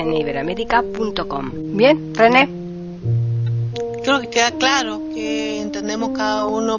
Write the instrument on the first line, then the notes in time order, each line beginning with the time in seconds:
tuba
0.00 A#3
0.72 G3
1.48 D#3
2.26 F3
3.02 A#2
3.73 A#3
4.49 D#4
5.22 D4
5.98 C4